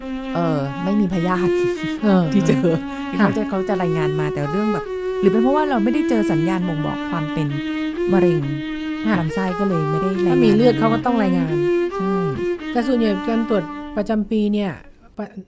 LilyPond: \new Staff \with { instrumentName = "viola" } { \time 4/4 \tempo 4 = 136 c'4. cis'4 dis'8 f'4 | dis'8 cis'8 c'4 cis'2 | fis'2 gis'4 fis'4~ | fis'4 e'2 d'4~ |
d'4 dis'4 f'4 dis'4~ | dis'4 ais'8 gis'8 g'4 f'4 | dis'4 c'4 f'4 g'4 | f'8 dis'8 d'2. | }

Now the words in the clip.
เออไม่มีพยาธิเออที่เจอที่ค่ะเขาจะเขาจะรายงานมาแต่เรื่องแบบหรือเป็นเพราะว่าเราไม่ได้เจอสัญญาณบ่งบอกความเป็นมะเร็งค่ะลำไส้ก็เลยไม่ได้รายงานถ้ามีเลือดหรืเขาก็ปล่ต้องรายงานใช่แต่ส่วนใหญ่การตรวจประจำปีเนี่ยปะ